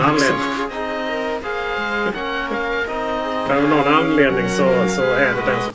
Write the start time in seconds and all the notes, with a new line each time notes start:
0.00 C#4 F4 G#4 C#5
0.68 C4 D#4 D#5
1.08 A#4
1.42 A#3 G#4 C5 F5
1.76 G#3
2.13 A#3 C#4 A#4 F#5
2.52 F5
2.86 C4 D#4 D#5
3.21 G#4
3.55 C#4 F5
4.28 F#3 A#4 F#5
4.65 F5
5.00 G#3 G#4 B4
5.33 F#4 D#5